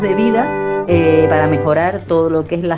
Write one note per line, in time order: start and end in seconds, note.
0.00 0.87 G3
0.00 0.88 D4
0.00 0.87 G4
0.00 0.83 B4
0.87 1.72 G2
0.87 1.73 B3
0.87 1.70 D4
0.87 1.71 G4